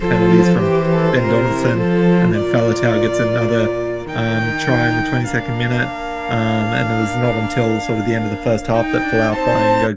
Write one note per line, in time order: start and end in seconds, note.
0.00 0.59 F3
0.00 0.56 F4
0.00 0.57 A4
0.00 2.32 C5
0.56 1.16 E3
0.56 1.14 G4
0.56 0.86 G4
0.91 1.19 A4
1.16 1.74 C3
1.16 1.46 F4
1.16 1.76 A#4
1.48 1.74 E4
1.74 2.32 F3
1.74 4.07 F4
1.74 2.33 A4
2.33 4.05 A#2
2.33 9.32 A#4
2.33 4.07 D5
4.05 5.22 D#3
4.05 5.23 D#4
4.05 5.23 G5
5.24 8.73 A#3
5.24 8.73 D4
5.24 8.73 F5
8.73 9.87 D#4
8.73 9.01 D#4
8.73 9.32 G5
9.01 9.31 D4
9.32 9.87 C4
9.32 9.87 C5
9.32 9.87 A5